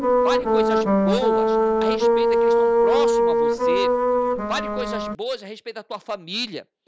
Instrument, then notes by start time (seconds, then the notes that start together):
bassoon
0.00 B3
0.44 A3
0.84 G3
1.19 A3
1.99 A#3
3.57 B3
4.37 G#3